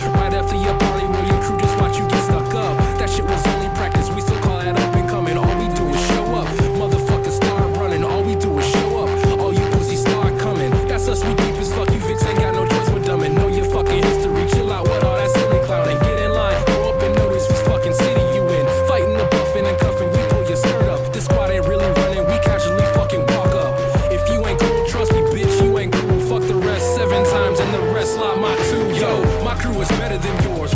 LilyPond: \new Staff \with { instrumentName = "horn" } { \time 4/4 \tempo 4 = 65 g'1~ | g'4 f'2 g'4~ | g'1~ | g'4 a'4 g'2 |
c''4 d''4 c''2~ | c''2. cis''4 | d''4 cis''4 d''8 ais'8 a'8 g'8 | fis'4 b'4 a'2 | }